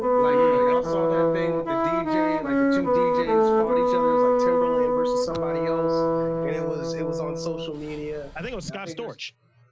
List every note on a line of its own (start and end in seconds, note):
0.00 0.81 B3
0.83 1.64 E3
1.65 2.04 E4
2.04 2.43 D#4
2.43 2.83 C#4
2.83 3.24 B3
3.25 3.65 A3
3.65 5.26 B3
5.26 7.70 E3